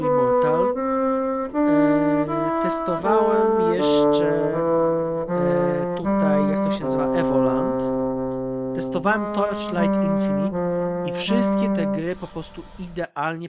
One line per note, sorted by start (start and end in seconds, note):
0.00 0.74 B3
0.74 1.49 C4
1.52 2.27 D4
2.27 3.02 E4
3.03 3.76 A3
3.76 4.51 D3
4.51 5.26 E3
5.26 6.01 F3
6.03 6.78 G3
6.79 9.03 C3
9.03 9.75 G#3
9.75 10.50 G3
10.50 11.25 F3
11.26 12.01 G3